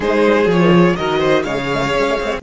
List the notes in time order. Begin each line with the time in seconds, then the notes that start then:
0.00 G#3 D#4 G#4 C5
0.46 F3 F4 C#5
0.95 D#3 F#4 A#4 D#5
1.18 C5
1.43 C#3 G#4 C#5 F5
1.93 C#4
2.20 C4